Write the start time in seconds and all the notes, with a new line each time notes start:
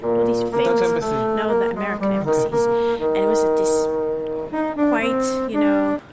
0.02 A#2
0.51 A#3
1.00 A3
1.47 A#3
1.75 G#3
1.99 G3
2.24 D#3
2.50 A#3
2.98 D#3
4.51 D#4
4.76 D4
5.00 C4
5.53 D4